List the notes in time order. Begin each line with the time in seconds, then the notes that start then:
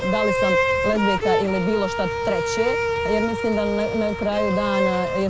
0.00 C5
0.96 A#4
1.20 A4
1.47 A#4
4.32 C5